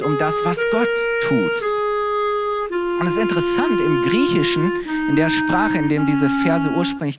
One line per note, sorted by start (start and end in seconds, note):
0.00 0.54 G#4
0.56 1.61 A#4
1.61 2.68 G#4
2.69 4.84 F4
4.84 5.91 D#4
5.93 7.00 C#4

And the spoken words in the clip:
um das, was Gott tut. Und es ist interessant, im Griechischen, in der Sprache, in dem diese Verse ursprünglich